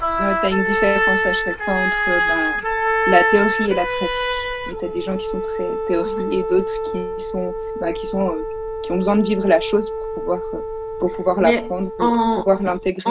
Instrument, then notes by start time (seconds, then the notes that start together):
oboe
0.00 E4
0.50 A4
1.59 G#4
2.63 A4
3.69 B4
4.72 A4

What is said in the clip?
tu as une différence à chaque fois entre bah, la théorie et la pratique. Et tu as des gens qui sont très théorie et d'autres qui sont, bah, qui sont, euh, qui ont besoin de vivre la chose pour pouvoir, euh, pour pouvoir l'apprendre, pour pouvoir l'intégrer.